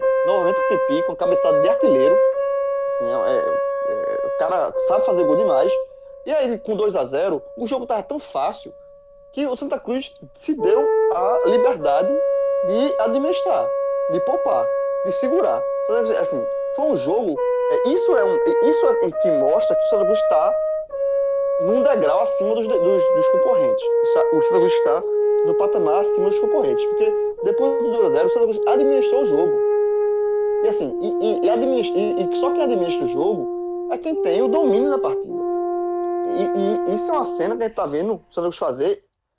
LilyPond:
\new Staff \with { instrumentName = "horn" } { \time 4/4 \tempo 4 = 51 c''4 cis''8 c''8 cis''2 | c''4 cis''2.~ | cis''4 a'8 b'8 cis''2~ | cis''2~ cis''8. b'8 ais'8.~ |
ais'16 dis''4. cis''4. c''8.~ | c''16 ais'4 gis'2 ais'8.~ | ais'16 gis'2 f'4.~ f'16~ | f'4 g'4 f'2 | }